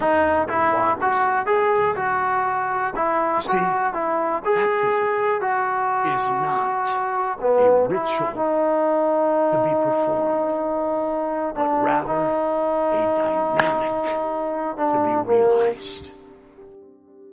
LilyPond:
\new Staff \with { instrumentName = "trombone" } { \time 4/4 \tempo 4 = 122 dis'4 e'4 fis'4 gis'4 | fis'2 e'4 fis'4 | e'4 gis'2 fis'4~ | fis'2. b4 |
e'4 dis'2.~ | dis'2.~ dis'8 d'8~ | d'8 dis'2.~ dis'8~ | dis'2 d'4 ais4 | }